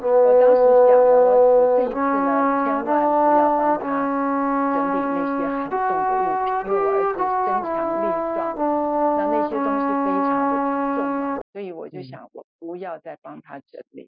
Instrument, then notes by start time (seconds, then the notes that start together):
trombone
0.00 B3
1.91 C#4
2.84 D4
3.81 C#4
5.71 F#4
6.67 G4
7.17 F#4
7.62 E4
8.56 D4
9.50 C#4